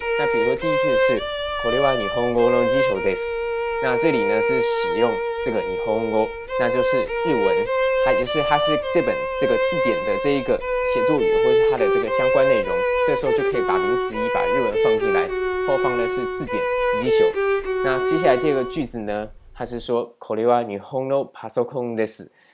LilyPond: \new Staff \with { instrumentName = "violin" } { \time 4/4 \tempo 4 = 102 ais'4 c''4 d''2 | c''4 ais'2.~ | ais'2. c''4 | ais'4 c''4 d''4 c''4~ |
c''2 b'4 a'4 | g'8 c''4 b'4 a'16 g'16 fis'4 | b'4 a'8 g'8 fis'2 | b'4 a'8 g'8 fis'2 | }